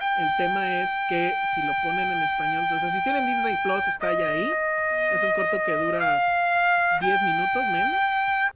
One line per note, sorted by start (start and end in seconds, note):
0.00 4.00 G5
4.00 6.00 D#5
6.00 7.00 F5
7.00 8.50 G5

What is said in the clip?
El tema es que si lo ponen en español, o sea, si tienen Disney Plus, está ya ahí. Es un corto que dura 10 minutos menos.